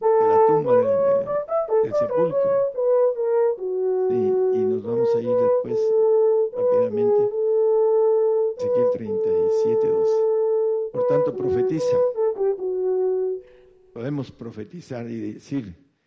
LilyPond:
\new Staff \with { instrumentName = "horn" } { \time 4/4 \tempo 4 = 143 a'4. b'8 cis''4 d''8 e''8 | a'8 d''8 b'8 cis''4 b'4 ais'8~ | ais'8 fis'2. ais'8~ | ais'8 b'4 a'2 b'8~ |
b'8 gis'4 a'2~ a'8~ | a'8 b'4 a'2~ a'8~ | a'2 b'4 fis'4 | b'4 a'8 g'8 fis'2 | }